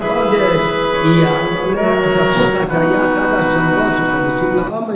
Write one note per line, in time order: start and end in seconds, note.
0.00 1.79 E3
0.00 1.76 G#4
0.00 1.76 B4
0.00 0.88 E5
0.92 2.68 C#5
1.76 2.68 F#3
1.76 2.69 F#4
1.76 2.65 A#4
2.68 4.70 B2
2.68 4.70 D#4
2.68 4.70 F#4
2.68 4.69 B4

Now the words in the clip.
חודש אייר מלא, אז הפוך, אז היה חג השבועות שהוא חמישים לעומר